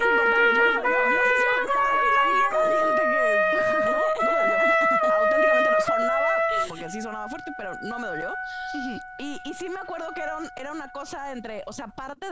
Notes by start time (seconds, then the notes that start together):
0.00 A#4
0.83 B4
1.67 C#5
2.51 D#5
4.18 E5
5.00 D#5
5.85 E5
6.67 F#5